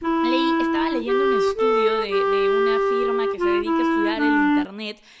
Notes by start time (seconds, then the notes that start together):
0.01 E4
1.05 G4
1.55 A4
2.08 G4
3.37 F4
3.63 E4
4.15 D4